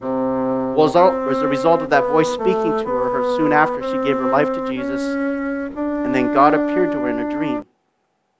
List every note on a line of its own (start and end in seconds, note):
0.00 0.93 C3
0.93 1.88 C4
1.90 2.38 B3
2.38 2.84 A3
2.84 3.79 B3
3.79 4.74 C4
4.75 5.70 C#4
5.74 7.62 D4